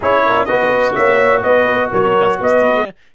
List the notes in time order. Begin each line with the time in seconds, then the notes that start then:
0.00 C#4 E4 G#4 C#5
0.25 A#4
0.45 B3 F#4 B4 D#5
0.94 A#3 C#5 E5
1.42 B3 B4 D#5
1.90 F#3 A#4 C#5
2.40 B3 B4 D#5